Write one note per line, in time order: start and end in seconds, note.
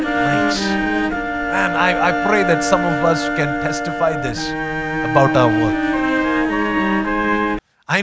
0.00 0.29 A#3
0.00 0.57 D4
0.00 5.92 A#4
0.00 0.57 F5
0.31 0.54 G#3
0.54 0.81 G3
0.54 1.12 D#4
0.54 1.09 G5
0.83 1.10 G#3
1.09 4.35 A#3
1.09 4.34 D4
1.09 4.34 F5
4.34 5.42 D#3
4.34 7.59 D#4
4.34 6.22 G5
5.42 5.69 D#4
5.72 5.99 D4
5.92 6.46 C5
5.99 6.21 C4
6.21 6.48 A#3
6.21 6.49 G#5
6.49 6.76 G#3
6.49 7.04 C#5
6.49 7.03 A#5
6.78 7.04 G3
7.03 7.58 G#3
7.03 7.58 C5
7.03 7.57 G#5